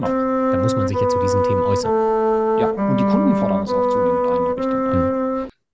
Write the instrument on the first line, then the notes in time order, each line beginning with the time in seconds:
bassoon
0.00 C4
0.92 B3
1.82 A3
2.76 G3
3.65 B3
4.55 C4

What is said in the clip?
Genau. Da muss man sich ja zu diesen Themen äußern. Ja, und die Kunden fordern es auch zunehmend ein, habe ich den hm. Eindruck. Mhm.